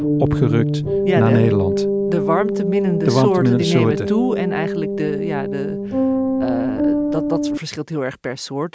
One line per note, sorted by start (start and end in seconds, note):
0.00 0.85 D3
0.85 5.91 G3
5.91 6.75 C4
6.76 7.57 D4